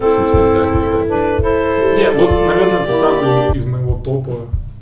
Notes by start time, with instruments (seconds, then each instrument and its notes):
0.00 tuba A3, saxophone C4, viola E4, clarinet A4
1.07 saxophone D4, clarinet B4
1.41 saxophone E4, viola A4, clarinet C5
1.80 tuba G3
2.13 tuba F3, saxophone F4, clarinet D5
2.84 tuba A#3, saxophone E4, viola G4
3.22 saxophone D4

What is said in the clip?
сентиментальная, да. Не, вот, наверное, это самый из моего топа